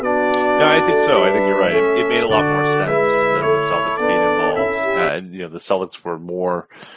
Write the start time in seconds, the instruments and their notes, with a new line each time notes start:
0.00 tuba B3, trombone D4, horn F#4, trumpet D5
0.87 tuba A3
1.11 tuba G3, horn B4, trumpet E5
1.71 tuba A3, trombone C#4, horn A4
2.29 tuba D3, trombone F#4, trumpet D5
2.84 tuba G#3, trombone E4, horn B4, trumpet E5
3.42 tuba A3, horn A4, trumpet C#5
3.96 tuba B3, trombone D4, trumpet D5
4.55 tuba C#4, trombone E4, trumpet E5
4.83 horn G4